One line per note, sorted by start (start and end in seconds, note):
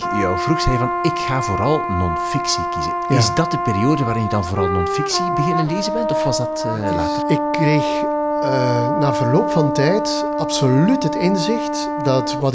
0.01 4.53 F4
4.55 5.11 G4
5.11 5.66 F4
5.66 6.78 D#4
6.78 12.44 D4